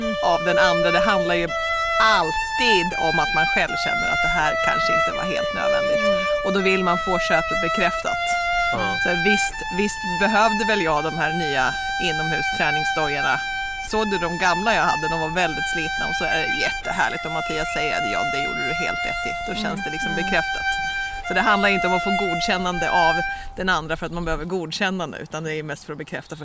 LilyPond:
\new Staff \with { instrumentName = "violin" } { \time 4/4 \tempo 4 = 82 d''2 e''4 a''4 | g''4 f''4 e''4 d''4~ | d''4 e''2 f''4 | g''4 a''2 g''4~ |
g''2. a''4~ | a''4 g''2 f''4~ | f''2. g''4~ | g''4 f''2 g''4 | }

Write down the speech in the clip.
av den andra, det handlar ju alltid om att man själv känner att det här kanske inte var helt nödvändigt. Och då vill man få köpet bekräftat. Ja. Så här, visst, visst behövde väl jag de här nya inomhusträningsdojorna. Såg du de gamla jag hade? De var väldigt slitna och så är det jättehärligt om Mattias säger att ja, det gjorde du helt rätt i. Då känns det liksom bekräftat. Så det handlar inte om att få godkännande av den andra för att man behöver godkännande utan det är mest för att bekräfta för